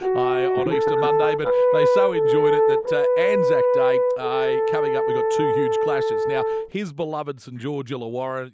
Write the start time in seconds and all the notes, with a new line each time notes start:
0.01 F#4
0.69 A4
1.43 B4
2.12 A4
2.84 B4
4.21 A4